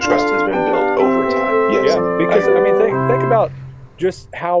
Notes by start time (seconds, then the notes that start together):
0.00 D4 F4 A4 F5
0.50 B3 D4 G4 G5
0.74 F5
0.99 C4 E5
1.26 B3
1.47 A3 A4
1.72 G3
1.95 F3 D5
2.39 G3 B3 G4
2.90 C3 E4 C5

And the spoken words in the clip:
trust has been built over time, yes, yeah, because I, agree mean, with that. think think about just how